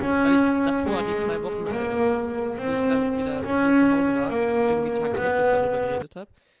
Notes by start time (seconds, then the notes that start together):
0.00 C#4
0.86 G#3
1.71 A#3
2.58 C4
3.44 C#4
4.29 A#3
5.16 B3